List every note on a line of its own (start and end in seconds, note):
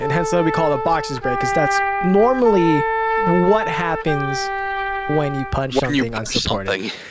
0.00 1.21 A4
1.21 2.43 G4
2.43 4.05 A4
4.05 5.67 G4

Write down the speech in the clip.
And hence that we call it a boxer's break because that's normally what happens when you punch When you something punch unsupported. something.